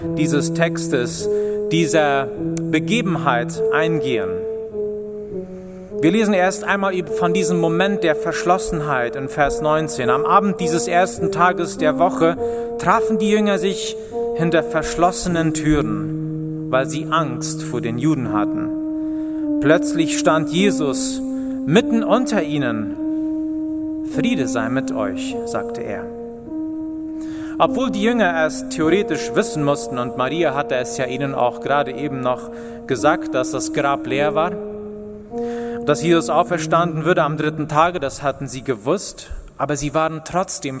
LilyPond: \new Staff \with { instrumentName = "tuba" } { \time 4/4 \tempo 4 = 51 e4 gis4 e4 a4 | gis8 fis8 gis4 a2 | ais8 a8 ais8 g8 c'8 ais8 a4 | ais4 dis2~ dis8 dis'8~ |
dis'8 d'4 c'4 d'4 dis'8~ | dis'8 c'4 ais4 dis'4 c'8~ | c'8 ais2.~ ais8 | dis'4 gis4 ais4 dis4 | }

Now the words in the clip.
dieses Textes, dieser Begebenheit eingehen. Wir lesen erst einmal von diesem Moment der Verschlossenheit in Vers 19. Am Abend dieses ersten Tages der Woche trafen die Jünger sich hinter verschlossenen Türen, weil sie Angst vor den Juden hatten. Plötzlich stand Jesus mitten unter ihnen Friede sei mit euch, sagte er. Obwohl die Jünger es theoretisch wissen mussten, und Maria hatte es ja ihnen auch gerade eben noch gesagt, dass das Grab leer war, dass Jesus auferstanden würde am dritten Tage, das hatten sie gewusst, aber sie waren trotzdem